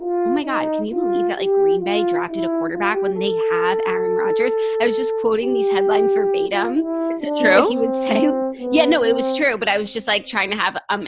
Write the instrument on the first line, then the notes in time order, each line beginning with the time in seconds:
horn
0.00 F4
0.42 D#4
0.91 F4
1.37 G4
1.80 F4
2.27 E4
2.73 F4
2.92 G4
3.15 A4
5.40 G4
6.52 F4
6.75 E4
7.20 D4
7.65 C4
8.58 B3
9.00 C4